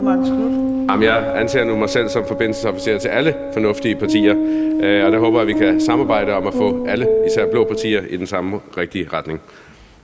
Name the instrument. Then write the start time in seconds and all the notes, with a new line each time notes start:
tuba
0.00 C4
1.02 C#4
4.03 D#4
5.00 E4
5.51 D#4
6.05 C#4
6.52 B3
7.00 A3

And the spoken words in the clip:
Magnus Knudt. Jamen, jeg anser nu mig selv som forbindelsesofficer til alle fornuftige partier, øh, og der håber jeg, at vi kan samarbejde om at få alle, især blå partier, i den samme rigtige retning.